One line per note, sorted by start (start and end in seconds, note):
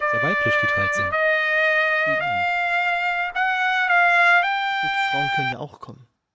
0.00 1.11 D5
1.11 2.20 D#5
2.20 3.31 F5
3.34 3.88 F#5
3.88 4.42 F5
4.42 5.53 G5